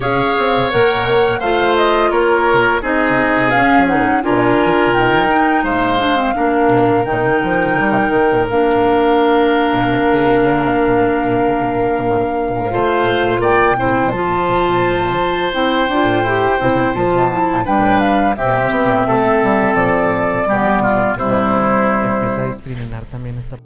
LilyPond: <<
  \new Staff \with { instrumentName = "flute" } { \time 4/4 \tempo 4 = 85 f''4 fis''4 f''8 dis''8 cis''4 | dis''4 f''8 fis''8 gis''4 g''4 | f''2 g''2 | f''1~ |
f''2. g''4 | a''2 g''2 | a''4 g''8 f''8 e''2 | d''2 c''2 | }
  \new Staff \with { instrumentName = "oboe" } { \time 4/4 cis''2 c''4 ais'4 | gis'2 ais'2 | c''4 ais'2.~ | ais'1~ |
ais'2 c''4 d''8 c''8~ | c''1~ | c''4 b'4 g'4 a'4~ | a'4 g'8 f'8 e'2 | }
  \new Staff \with { instrumentName = "clarinet" } { \time 4/4 gis'4 ais'4 f'2 | dis'4 cis'8 dis'8 f'4. dis'8~ | dis'8 d'16 c'16 d'4 dis'2 | d'1~ |
d'2 f'4. e'8 | f'2 e'8 f'8 g'8 e'8 | f'8 e'8 d'4 c'2~ | c'4 b4 g2 | }
  \new Staff \with { instrumentName = "bassoon" } { \time 4/4 cis'8 c'8 ais4 a4 ais4 | c'4 cis'4 d'4 dis'4 | gis4 ais4 dis8 f8 g8 dis8 | ais1~ |
ais2 a4 ais8 c'8 | f2 c'8 d'8 e'8 c'8 | f4 g4 c'8 b8 a8 g8 | f4 g4 c2 | }
>>